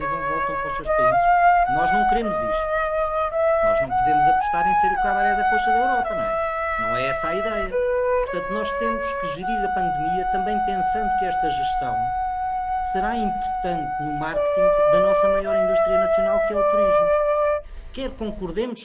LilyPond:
\new Staff \with { instrumentName = "flute" } { \time 4/4 \tempo 4 = 109 cis''4. dis''8 f''4 fis''4 | dis''2 e''4 fis''4 | gis''4 fis''2 e''4~ | e''2 b'4 cis''4~ |
cis''4 fis''2.~ | fis''1~ | fis''2 d''2 | e''2 d''2 | }